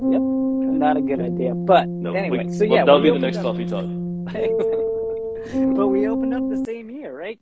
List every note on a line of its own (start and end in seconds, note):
0.00 1.15 C4
1.15 4.32 F3
4.35 5.50 A3
5.52 6.65 C4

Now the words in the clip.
Yep. Okay. Not a good idea, but no, anyway. We, so yeah, well, that'll be the next up, coffee talk. but we opened up the same year, right?